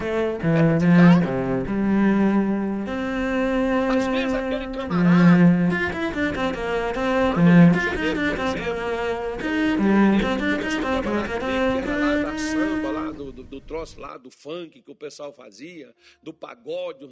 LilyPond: \new Staff \with { instrumentName = "cello" } { \time 4/4 \tempo 4 = 147 a4 e4 f4 c4 | g2. c'4~ | c'1 | f2 f'8 e'8 d'8 c'8 |
ais4 c'4 f4 f'8 dis'8 | d'8 c'8 ais2 dis'4 | g4 c'8 d'8 dis'8 c'8 gis8 ais8 | c'4 d'4 dis'2 | }